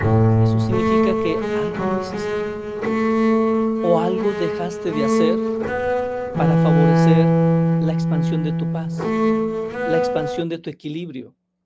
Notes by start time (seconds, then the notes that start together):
0.02 A2
0.72 A3
1.41 G#3
1.77 F#3
2.13 G#3
2.84 A3
4.22 G#3
4.91 A3
5.67 B3
6.35 E3
9.02 A3
9.72 B3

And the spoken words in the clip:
eso significa que algo no hiciste o algo dejaste de hacer para favorecer la expansión de tu paz, la expansión de tu equilibrio,